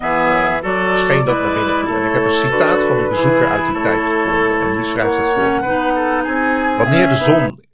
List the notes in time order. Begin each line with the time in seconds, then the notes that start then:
0.00 E3 B3 G#4 E5
0.61 F#3 F#4 A4 D5
1.25 G#3 E4 B4
1.85 A3 A4 C#5
2.48 D3 F#4 B4
3.11 E3 E4 G#4
3.73 A3 A4 C#5
4.99 A#3 C#5 F#5
5.33 C#4
5.61 B3 D#4 B4
5.95 A4
6.23 C4 G#4 G#5
6.85 C#4 E5
7.18 B3 D#4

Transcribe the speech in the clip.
uh, scheen dat naar binnen toe. En ik heb een citaat van een bezoeker uit die tijd gevonden. En die schrijft het volgende. Wanneer de zon